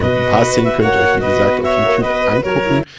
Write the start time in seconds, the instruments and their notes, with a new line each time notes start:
0.00 tuba B2, cello F#4, violin B4, clarinet D#5
0.41 tuba B3
0.64 clarinet E5
0.80 tuba A#3, violin C#5, clarinet F#5
1.20 tuba B3, violin B4, clarinet D#5
1.63 violin C#5, clarinet E5
1.85 tuba A#3
1.99 tuba B3, violin B4, clarinet D#5
2.42 tuba F#3, violin A#4, clarinet C#5
2.64 cello E4